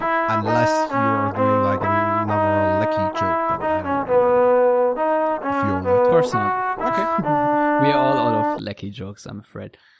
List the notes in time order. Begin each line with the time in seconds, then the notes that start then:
0.00 E4
0.47 D#4
0.89 C#4
1.35 C4
1.82 E4
2.28 D#4
3.14 E4
3.61 D#4
3.83 C#4
4.06 B3
4.96 D#4
5.41 C#4
5.83 B3
6.32 F#4
6.79 E4
7.23 D4